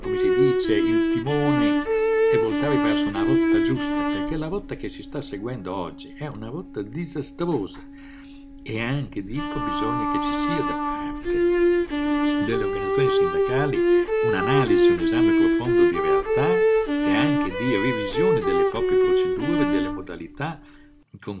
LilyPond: \new Staff \with { instrumentName = "viola" } { \time 4/4 \tempo 4 = 96 fis'4 e'4 d'4 a'4 | d'4 e'4 d'4 cis'4~ | cis'1~ | cis'2. d'4~ |
d'2 f'4 d'4 | g'2 f'8 a'8 g'8 f'8 | e'4 f'8 g'8 a'4 d'4 | b'4 a'8 g'8 fis'4 d'4 | }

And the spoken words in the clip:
come si dice, il timone e voltare verso una rotta giusta, perché la rotta che si sta seguendo oggi è una rotta disastrosa e anche, dico, bisogna che ci sia da parte delle organizzazioni sindacali un'analisi, un esame profondo di realtà e anche di revisione delle proprie procedure, delle modalità con